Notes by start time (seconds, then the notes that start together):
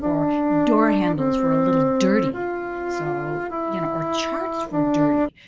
0.00 D4
1.16 C4
2.32 F4
3.50 E4
4.71 D4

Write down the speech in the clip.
Or door handles were a little dirty. So, you know, or charts were dirty.